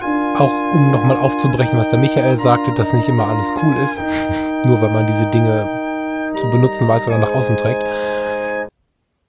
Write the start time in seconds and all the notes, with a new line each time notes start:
0.00 D4 F4 A#4 G#5
1.57 D#4 G5
2.36 D4 F4 A#5
2.79 D#4
3.16 F4
3.57 G#5
3.96 D#4 G5
6.33 G3 A#5
7.09 G#3 C5 G#5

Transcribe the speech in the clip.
auch um nochmal aufzubrechen, was der Michael sagte, dass nicht immer alles cool ist, nur weil man diese Dinge zu benutzen weiß oder nach außen trägt.